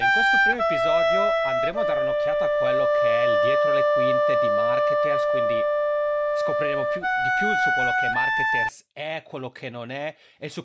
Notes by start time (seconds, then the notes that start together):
0.00 G5
0.58 E5
1.74 D5
7.01 F#5
8.14 A5